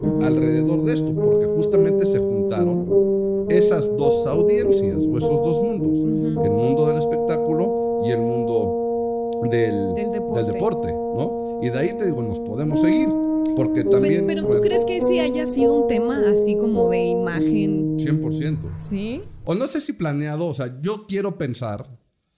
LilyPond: \new Staff \with { instrumentName = "tuba" } { \time 4/4 \tempo 4 = 104 dis2 gis4 g4~ | g8 f8 g4 gis4 ais8 gis8 | g8 dis8 ais4 dis4 ais4~ | ais1~ |
ais1~ | ais2 dis'2 | g4 gis8 ais8 b4 ais4 | gis4 ais4 dis2 | }